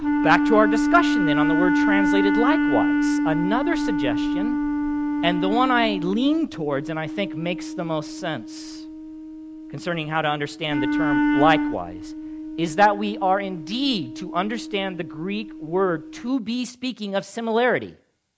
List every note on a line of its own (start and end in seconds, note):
0.00 6.40 D4
6.40 10.68 D#4
10.68 11.75 D4
11.75 16.28 D#4